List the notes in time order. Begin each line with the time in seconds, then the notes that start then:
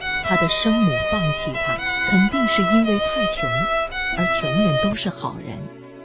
0.00 F#5
0.23 E5
0.48 D#5
1.54 E5
1.78 F#5
2.32 E5
2.83 D#5
3.36 E5
3.91 F#5
4.17 E5
4.41 D#5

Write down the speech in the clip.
她的生母放弃她肯定是因为太穷，而穷人都是好人，